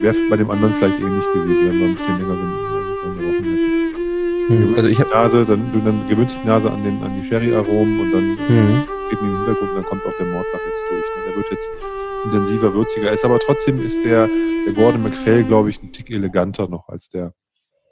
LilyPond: \new Staff \with { instrumentName = "viola" } { \time 4/4 \tempo 4 = 122 e'4 d'4 g'4 f'8 e'8 | d'8 g'2 f'8 e'4 | f'2 g'4 c'4~ | c'2. f'8 e'8~ |
e'4 d'4 g'2 | a'1 | g'2 a'2 | e'2 d'8 c'4. | }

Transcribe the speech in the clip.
Wäre bei dem anderen vielleicht ähnlich gewesen, wenn wir ein bisschen länger dran gerochen hätten. Gewöhnt Also ich die habe, Nase, dann, du- dann gewöhnt sich die Nase an den, an die Sherry-Aromen und dann äh, hm, treten in den Hintergrund und dann kommt auch der Mordlach jetzt durch. Ne? Der wird jetzt intensiver, würziger. Ist aber trotzdem ist der, der Gordon MacPhail, glaube ich, ein Tick eleganter noch als der,